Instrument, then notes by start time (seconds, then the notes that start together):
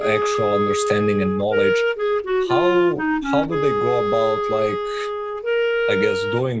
clarinet
0.00 G#4
1.49 A#4
1.96 G#4
2.24 F#4
2.46 F4
2.95 D#4
3.20 C#4
3.48 G#4
5.43 A#4